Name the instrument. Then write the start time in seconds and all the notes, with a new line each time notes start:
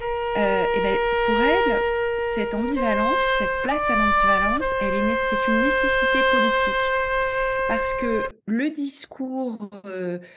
oboe
0.00 A#4
2.75 C5
3.70 D5
4.60 C5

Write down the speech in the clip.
et ben pour elle, cette ambivalence, cette place à l'ambivalence, elle est, c'est une nécessité politique parce que le discours euh,